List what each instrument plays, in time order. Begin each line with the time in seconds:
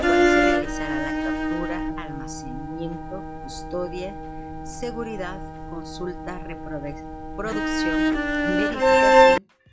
0.00 cello D4, viola F4, violin A#4 F5
0.61 viola D#4, cello D#4, violin G5
1.89 cello D#3
7.52 cello D#4
8.13 cello D4
8.73 cello C4, violin C5
8.80 violin A5